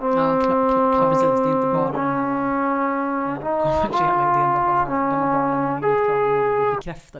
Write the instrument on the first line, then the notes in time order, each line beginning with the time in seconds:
trombone
0.00 C4
1.95 C#4
3.41 D#4
3.91 F4
4.87 C#4
5.82 G#4